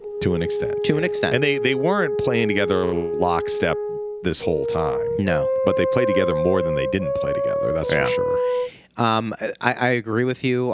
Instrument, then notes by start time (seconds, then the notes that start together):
horn
0.00 G#4
4.40 A#4
5.24 C5
6.98 C#5
7.81 B4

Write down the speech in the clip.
to an extent. To an extent. And they they weren't playing together lockstep this whole time. No. But they played together more than they didn't play together. That's Yeah. for sure. Um, I, I agree with you.